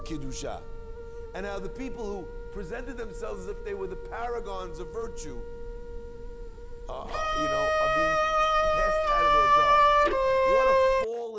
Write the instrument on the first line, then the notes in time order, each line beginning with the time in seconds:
viola
0.00 A#4
7.13 D#5
9.08 D5
10.11 C5